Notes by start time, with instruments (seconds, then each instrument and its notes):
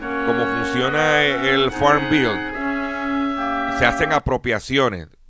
0.00 double bass A#3, clarinet C#4, oboe F#4 C#5
0.81 double bass B3, clarinet B3, oboe D#5
1.25 clarinet C#4, oboe E5
1.68 double bass C4, clarinet D#4, oboe G#4 F#5
2.53 clarinet C#4, double bass C#4, oboe E5
3.35 clarinet A#3, oboe G4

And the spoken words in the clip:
como funciona e, el Farm Bill, se hacen apropiaciones.